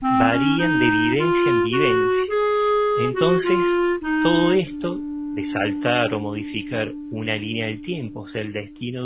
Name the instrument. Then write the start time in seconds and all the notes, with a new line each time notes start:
clarinet
0.02 C4
0.29 C#4
0.58 D#4
1.17 F4
1.70 F#4
2.27 G#4
3.13 F#4
3.42 F4
4.01 D#4
4.58 D4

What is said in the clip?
varían de vivencia en vivencia. Entonces, todo esto de saltar o modificar una línea del tiempo, o sea, el destino